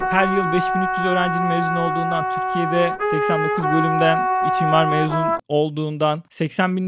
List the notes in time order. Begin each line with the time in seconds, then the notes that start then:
0.00 F#4
2.99 G#4
3.62 F#4
5.09 E4